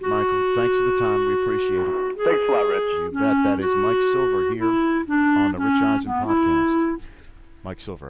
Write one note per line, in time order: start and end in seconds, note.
0.00 2.15 F#4
2.15 3.11 G#4
3.11 3.59 C#4
3.59 4.56 F#4
4.56 5.05 E4
5.06 5.54 D4
5.54 6.03 C#4
6.03 6.25 B3
6.25 6.97 E4